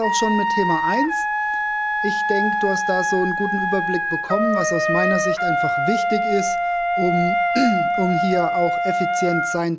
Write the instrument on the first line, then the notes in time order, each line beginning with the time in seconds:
trumpet
0.00 A#5
1.08 G#5
4.29 D#5
5.37 F5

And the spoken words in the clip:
auch schon mit Thema 1. Ich denke, du hast da so einen guten Überblick bekommen, was aus meiner Sicht einfach wichtig ist, um, um hier auch effizient sein